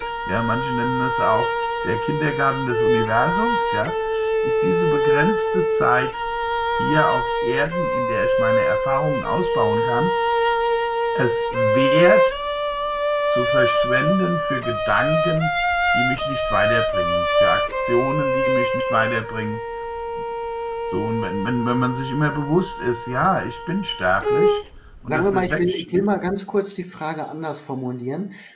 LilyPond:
\new Staff \with { instrumentName = "violin" } { \time 4/4 \tempo 4 = 78 ais'2.~ ais'8 a'8 | ais'4 a'2. | ais'2 c''2 | ais'2. c''4 |
d''2. dis''4 | f''4 dis''4 d''4 c''4~ | c''4 ais'2.~ | ais'2.~ ais'8 gis'8 | }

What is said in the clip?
ja, manche nennen es auch der Kindergarten des Universums, ja, ist diese begrenzte Zeit hier auf Erden, in der ich meine Erfahrungen ausbauen kann, es wert zu verschwenden für Gedanken, die mich nicht weiterbringen, für Aktionen, die mich nicht weiterbringen. So, und wenn, wenn, wenn man sich immer bewusst ist, ja, ich bin sterblich. Sagen wir mal, ich will, ich will mal ganz kurz die Frage anders formulieren.